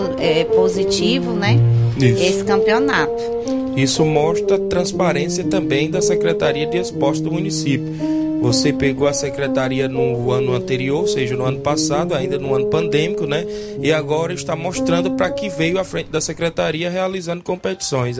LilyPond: \new Staff \with { instrumentName = "tuba" } { \time 4/4 \tempo 4 = 122 c'8 ais8 a8 g8 f4 ais,4 | g4 a4 ais4 c'4 | ais8 gis8 g4 f4 dis4 | gis4 ais4 dis2~ |
dis16 dis'4 c'4 cis'4 c'8.~ | c'16 ais8 gis8 fis4 gis4 cis8 dis16~ | dis16 f8 fis8 gis2~ gis8. | cis2 c'4 cis'4 | }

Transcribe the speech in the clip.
é, positivo, né? Isso. Esse campeonato. Isso mostra transparência também da Secretaria de Esporte do município. Você pegou a secretaria no ano anterior, ou seja, no ano passado, ainda no ano pandêmico, né? E agora está mostrando para que veio à frente da secretaria realizando competições.